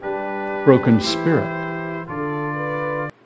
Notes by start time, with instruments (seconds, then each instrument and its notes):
0.00 tuba G3, trombone D4, horn G4, trumpet B4
1.02 tuba E3, trombone E4, trumpet C5
2.06 tuba D3, trombone F4, horn A4, trumpet D5
2.55 horn B4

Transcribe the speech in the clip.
broken spirit.